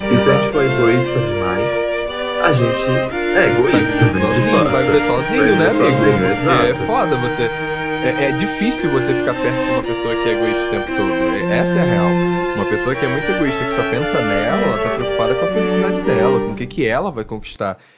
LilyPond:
<<
  \new Staff \with { instrumentName = "violin" } { \time 4/4 \tempo 4 = 116 d''4 f''4 d''2~ | d''4 dis''4 f''4 g''4 | gis''4 f''4 g''4 f''4~ | f''4 g''2.~ |
g''2 a''4 ais''4 | g''2 a''2~ | a''4 g''4 a''8 g''8 f''4 | e''4 d''2 ais'4 | }
  \new Staff \with { instrumentName = "violin" } { \time 4/4 ais'4 c''4. ais'4. | d''4 c''4 ais'2 | c''4 ais'2 c''4 | ais'1~ |
ais'2 c''4 d''4~ | d''4 c''2.~ | c''4 cis''8 d''8 e''4 d''4~ | d''8 cis''8 d''4 a'4 g'4 | }
  \new Staff \with { instrumentName = "viola" } { \time 4/4 g'4 f'2. | g'2 f'4 dis'8 d'8 | dis'4 d'4 dis'2 | d'4 dis'2.~ |
dis'4 f'4 dis'4 f'4~ | f'4 e'4 f'2~ | f'4 ais'4 a'2 | ais'8 a'16 g'4~ g'16 d'2 | }
  \new Staff \with { instrumentName = "cello" } { \time 4/4 g4 a4 ais2 | b4 c'4 d'4 dis'4 | gis4 ais4 dis4 gis4 | ais4 dis2. |
dis'4 d'4 c'4 ais4~ | ais4 c'4 f2 | f'4 e'8 d'8 cis'4 d'4 | g8 a8 ais4 fis4 g4 | }
>>